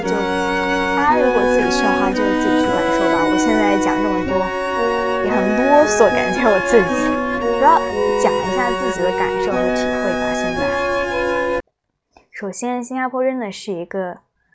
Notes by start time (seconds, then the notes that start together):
0.00 F#3 C#4 A#4 F#5
1.06 B3 F#4 G#5
1.64 C#4
2.12 D#4 B4 F#5
2.66 C#4 E4
3.17 D#4 F#4
4.25 C#4 C#5 A#5
4.76 A#3
5.27 B3 D#5 G#5
5.81 G#3
6.10 B3
6.34 C#4 F4 C#5
6.87 B3 D#4
7.14 F4
7.40 A#3 F#4 A#5
7.90 G#3 B4
8.43 F#3 C#5
8.97 A#4
9.50 B3 D#5 G#5
10.53 C#4 F4 C#5
11.09 B4